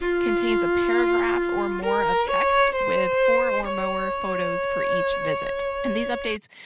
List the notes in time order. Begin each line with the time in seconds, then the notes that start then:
0.00 F4
1.82 A#4
2.27 C#5
2.72 C5
3.64 C#5